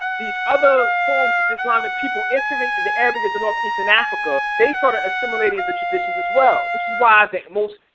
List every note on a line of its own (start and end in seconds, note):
0.00 0.76 F#5
0.76 1.55 F5
1.57 2.35 F#5
2.35 3.14 G#5
3.14 3.93 A#5
3.95 4.73 G#5
4.73 5.52 F#5
5.56 7.09 F5